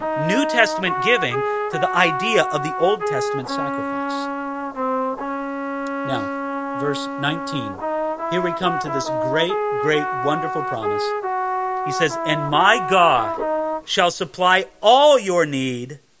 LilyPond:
\new Staff \with { instrumentName = "trombone" } { \time 4/4 \tempo 4 = 139 dis'2 fis'4 gis'4 | fis'2. gis'4 | cis'2. c'4 | cis'1~ |
cis'2 dis'4 e'4 | fis'8 e'8 dis'4 gis'4 fis'4~ | fis'4 gis'4 fis'2 | e'4 fis'4. e'8 dis'4 | }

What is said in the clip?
New Testament giving to the idea of the Old Testament sacrifice. Now, verse 19. Here we come to this great, great, wonderful promise. He says, And my God shall supply all your need